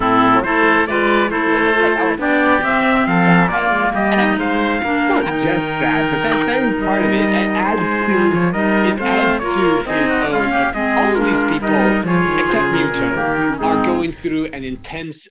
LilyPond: <<
  \new Staff \with { instrumentName = "trumpet" } { \time 4/4 \tempo 4 = 137 a'4 c''4 d''4 c''4~ | c''4 d''4 e''4 f''4 | d''4 dis''4 f''2 | g''2.~ g''8 dis''8~ |
dis''4. c''4. cis''8 dis''8~ | dis''8 f''4 cis''4 dis''4 f''8~ | f''8 dis''4 ais'4 dis''4 cis''8~ | cis''8 c''8 ais'2 gis'4 | }
  \new Staff \with { instrumentName = "oboe" } { \time 4/4 e'4 a'4 b'4 a'4~ | a'4 g'2 a'4 | f'4 g'4 c''4 ais'4~ | ais'1~ |
ais'4. gis'2 ais'8~ | ais'8 c''4 ais'4 gis'8 fis'8 f'8 | g'8 gis'4 f'4 ais'4 gis'8~ | gis'2 g'4 dis'4 | }
  \new Staff \with { instrumentName = "clarinet" } { \time 4/4 c'4 e'4 f'4 e'4 | f'8 e'8 d'4 c'2 | ais4. dis'4. d'4 | dis'1~ |
dis'2~ dis'8 f'4 dis'8~ | dis'8 c'4 f'4 dis'4 gis8 | ais8 c'4 d'4 dis'4 f'8~ | f'4. cis'8 ais8 dis'16 cis'16 c'4 | }
  \new Staff \with { instrumentName = "cello" } { \time 4/4 a,4 a4 gis4 a4~ | a4 b4 c'4 f4 | ais8 gis8 g4 gis4 ais4 | dis2.~ dis8 g8~ |
g4. gis4 g8 f8 g8~ | g8 a4 ais4 c'4 cis'8~ | cis'8 gis2 g4 f8 | dis8 cis4 ais,8 dis4 gis,4 | }
>>